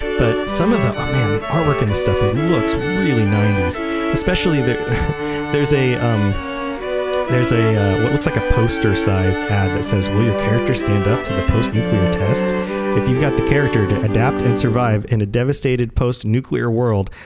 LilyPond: <<
  \new Staff \with { instrumentName = "violin" } { \time 4/4 \tempo 4 = 128 d''4. e''8 fis''4 e''4 | d''4 e''4 fis''4 g''4 | e''4 fis''2.~ | fis''2~ fis''8 d''4 e''8~ |
e''8 fis''4 g''2 fis''8~ | fis''4 d''2 e''4~ | e''4 d''4 c''4 b'4 | a'2 g'2 | }
  \new Staff \with { instrumentName = "violin" } { \time 4/4 a'4 b'8 cis''8 d''4 cis''4 | b'4 a'2 b'4 | a'1~ | a'4 b'8 cis''4 b'4. |
a'4. b'4 a'4.~ | a'4 b'2 g'4 | c''8 b'8 a'2 g'4~ | g'4 fis'4 d'2 | }
  \new Staff \with { instrumentName = "viola" } { \time 4/4 fis'4 g'4 a'4. g'8 | fis'4 e'4 d'2 | e'4 d'2.~ | d'4. cis'4 fis'4 e'8~ |
e'8 d'2 e'4 d'8~ | d'2 g'8 f'8 e'8 d'8 | c'4 d'2. | e'4 d'8 c'8 b2 | }
  \new Staff \with { instrumentName = "cello" } { \time 4/4 d'4 g4 d4 a4 | b4 cis'4 d'4 b4 | cis'4 d'4.~ d'16 d4~ d16~ | d8 d'4 ais4 b4 cis'8~ |
cis'8 d'4 b4 cis'4 d'8~ | d'8 d8 g2 c'8 b8 | a8 g8 f4 fis4 g4 | c4 d4 g,2 | }
>>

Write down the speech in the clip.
But some of the oh man, the artwork in this stuff it looks really 90s. Especially there there's a um there's a uh, what looks like a poster sized ad that says will your character stand up to the post nuclear test? If you've got the character to adapt and survive in a devastated post nuclear world